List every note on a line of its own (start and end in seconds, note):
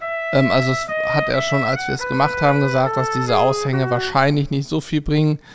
0.00 0.88 E5
0.88 1.31 D#5
1.32 1.75 E5
1.75 1.97 F#5
1.99 2.85 B4
2.85 3.27 A4
3.27 3.71 G#4
3.72 4.16 F#4